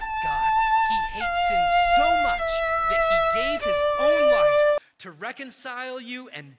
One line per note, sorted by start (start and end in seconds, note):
0.00 1.20 A5
1.20 2.38 F5
2.38 3.58 E5
3.61 4.78 D5